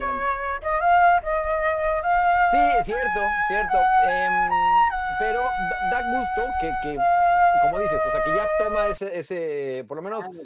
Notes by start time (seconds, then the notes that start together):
0.00 C#5
0.62 D#5
0.80 F5
1.22 D#5
2.02 F5
2.89 G#5
3.68 F#5
4.08 G#5
4.49 A#5
4.90 F#5
6.96 F5
7.72 D#5